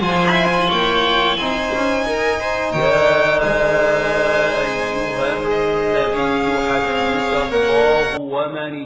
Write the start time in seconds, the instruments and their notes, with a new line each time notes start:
0.00 double bass F3, trombone F4, viola C5, violin G#5
0.68 double bass A#3, viola C#5, violin G5
1.36 double bass C4, trombone D#4, viola C5, violin G#5
1.73 double bass C#4
2.05 double bass D#4, viola A#4
2.40 viola C5
2.71 double bass D#3, viola C#5, violin G5
3.40 double bass G#3, viola C5, violin G#5
5.43 trombone G#4
5.50 violin D#5
6.13 double bass C#4, viola C#5, violin F5
6.83 double bass C4
7.49 double bass A#3, trombone A#4, violin F#5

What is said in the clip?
حكيم. يا أيها النبي حسبك الله ومن